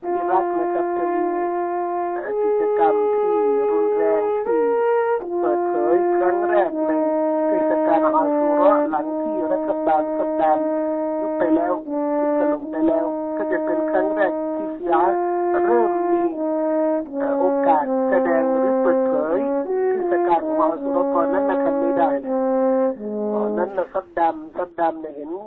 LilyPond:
\new Staff \with { instrumentName = "horn" } { \time 4/4 \tempo 4 = 81 f'2. gis'4~ | gis'2 ais'4 f'4~ | f'4 dis'2 d'4 | dis'1 |
d'4 dis'2. | f'2 dis'4 cis'4 | c'2 cis'8 fis'8 f'8 dis'8 | cis'2 c'4 gis4 | }